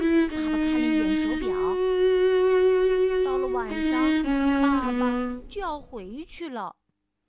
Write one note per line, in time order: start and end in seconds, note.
0.00 0.28 E4
0.30 1.41 D#4
1.41 3.67 F#4
3.70 4.24 D#4
4.24 4.80 C#4
4.82 5.39 B3